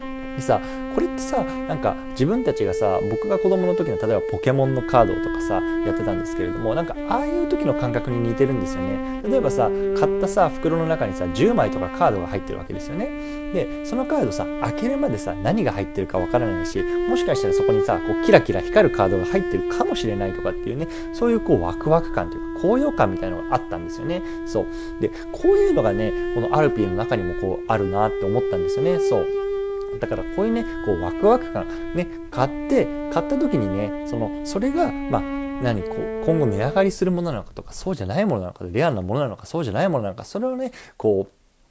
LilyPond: \new Staff \with { instrumentName = "viola" } { \time 4/4 \tempo 4 = 52 c'2 a'2 | e'2 d'4 c'4 | g4 c'2 d'4~ | d'2 e'8 f'8 g'8 e'8 |
f'2 e'2~ | e'2 f'2 | g'2 e'2 | d'2 cis'4 a4 | }